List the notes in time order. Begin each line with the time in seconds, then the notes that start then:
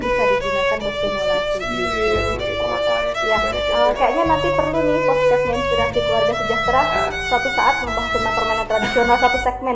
0.01 B4
0.40 C#5
0.80 D5
1.59 E5
2.39 D5
3.14 E5
3.52 D5
3.95 C#5
4.73 B4
5.52 C#5
5.93 D5
6.32 E5
7.10 F#5
7.87 E5
8.69 F#5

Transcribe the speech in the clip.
bisa digunakan untuk stimulasi. speech delay, ya, memang ini cukup Ya, banyak ya. ya. kayaknya nanti perlu nih podcastnya inspirasi keluarga sejahtera Ah. suatu saat membahas tentang permainan tradisional satu segmen